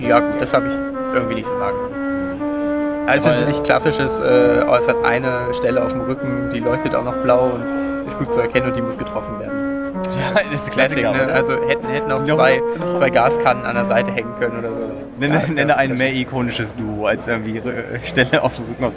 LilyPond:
\new Staff \with { instrumentName = "bassoon" } { \time 4/4 \tempo 4 = 127 d'4 cis'4 c'4 b4 | cis'4 d'2 d4 | a4 d'4 ais4 b4 | c'4 cis'4 dis'4 c'4 |
cis'4 gis8 ais8 c'4 gis4 | cis'4 fis4 gis4 cis'8 c'8 | ais4 a4 ais4 f4 | ais8 gis8 g4 gis4 cis4 | }